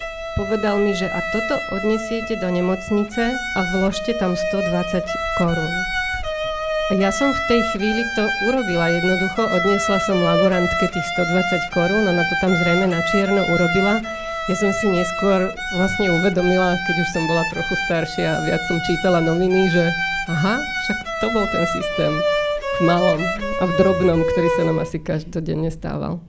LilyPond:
\new Staff \with { instrumentName = "violin" } { \time 4/4 \tempo 4 = 77 e''1 | fis''4 dis''4. e''8 fis''4 | dis''4 e''4 g''4 fis''4 | e''4 d''8 e''8 f''4 g''4 |
f''8 e''8 f''4 e''2 | fis''4 g''4 a''8 g''8 fis''4~ | fis''4 g''4 fis''4 e''4 | d''4 cis''8 d''16 e''16 cis''4 b'4 | }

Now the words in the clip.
povedal mi, že a toto odnesiete do nemocnice a vložte tam 120 korún. Ja som v tej chvíli to urobila jednoducho, odniesla som laborantke tých 120 korún, ona to tam zrejme na čierno urobila. Ja som si neskôr vlastne uvedomila, keď už som bola trochu staršia a viac som čítala noviny, že aha, však to bol ten systém v malom a v drobnom, ktorý sa nám asi každodenne stával.